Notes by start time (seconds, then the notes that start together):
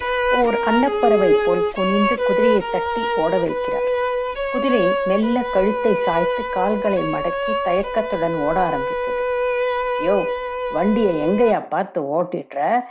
0.00 B4
0.46 A#4
0.85 G#4
1.75 C#5
2.17 B4
2.59 A#4
3.48 B4
4.35 C#5
5.22 B4
6.96 C#5
7.83 B4